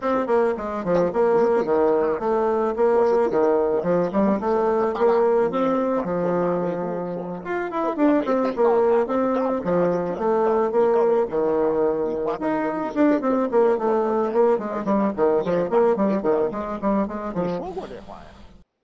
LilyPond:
\new Staff \with { instrumentName = "bassoon" } { \time 4/4 \tempo 4 = 109 c'8 ais8 gis8 f8 ais4 dis4 | a4 ais4 dis4 f8 g8 | a4 ais4 c'4 f4~ | f4. f'8 e'8 d'8 c'8 ais8~ |
ais8 c'4 f4 a4 ais8~ | ais8 dis2 dis'4 d'8 | c'8 ais8 a4 ais8 gis8 g8 dis8 | f8 ais8 g8 dis8 gis8 g8 gis8 f8 | }